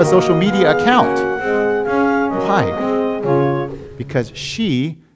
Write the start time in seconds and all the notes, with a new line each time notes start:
0.00 D#3 A#3 F#4 D#5
0.45 G#3 B3 G#4 F5
0.92 A#3 C#4 F#4 F#5
1.39 G#3 C4 G#4
1.84 C#4 F5
2.29 F#3 A#4 D#5
2.55 C4
2.69 A#3
2.78 G#3 C4 G#4
3.23 C#3 F4 C#5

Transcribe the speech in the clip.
a social media account. Why? Because she